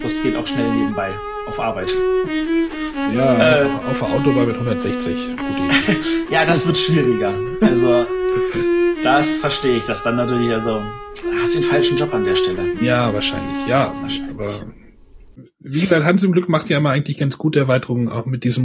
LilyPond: \new Staff \with { instrumentName = "viola" } { \time 4/4 \tempo 4 = 134 dis'4 cis'4 gis'2 | fis'4 dis'8 e'8 dis'8 cis'8 b4 | cis'8 b8 cis'4 b2 | cis'4 dis'8 e'8 fis'2~ |
fis'4 f'4 fis'4 f'4 | dis'4 gis'2.~ | gis'4 f'2 fis'4 | f'8 dis'8 cis'2. | }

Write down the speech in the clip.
Das geht auch schnell nebenbei auf Arbeit. Ja, äh, auf der Autobahn mit 160. Gute Idee. ja, das wird schwieriger. Also, das verstehe ich, dass dann natürlich, also, hast den falschen Job an der Stelle. Ja, wahrscheinlich, ja. Wahrscheinlich. Aber wie gesagt, Hans im Glück macht ja immer eigentlich ganz gute Erweiterungen, auch mit diesen